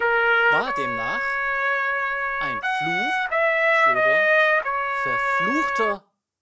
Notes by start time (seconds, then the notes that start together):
0.00 A#4
0.66 C#5
2.62 F#5
3.31 E5
3.95 D#5
4.64 C#5